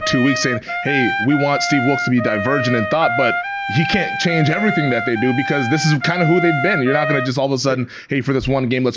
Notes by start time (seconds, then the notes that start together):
0.00 D#5
0.67 F5
0.85 G5
1.28 F5
2.17 D#5
3.00 F5
3.43 G5
4.28 F5
5.14 G5
6.00 F5
6.85 D#5